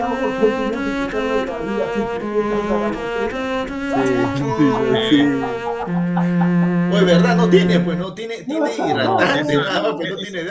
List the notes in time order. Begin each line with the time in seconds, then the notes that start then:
0.00 C4
0.73 C#4
1.11 C4
1.47 A#3
2.20 G#3
2.93 A#3
3.31 C4
3.68 C#4
4.40 A3
5.13 A#3
5.86 F3